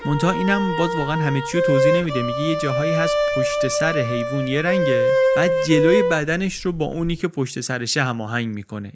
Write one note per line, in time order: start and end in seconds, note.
0.00 1.52 A#4
1.52 2.04 C5
2.08 4.65 D5
4.65 5.68 C5
5.68 6.20 B4